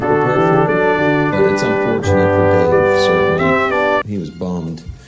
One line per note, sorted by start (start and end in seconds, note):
0.00 0.33 D3
0.00 2.02 D4
0.00 0.34 F#4
0.00 0.68 A4
0.34 0.68 E3
0.34 0.65 G4
0.65 0.98 F#3
0.65 0.98 A4
0.65 1.32 D5
0.98 1.32 D3
0.98 1.31 F#4
1.32 2.03 G3
1.32 2.02 G4
1.32 1.99 B4
2.02 2.67 G2
2.02 3.39 B3
2.02 2.68 D4
2.02 2.69 G4
2.67 3.35 G3
2.67 4.02 G4
2.67 3.38 D5
3.38 3.69 C4
3.38 3.70 C4
3.38 3.70 E5
3.69 4.02 B3
3.69 4.02 D4
3.69 4.02 D5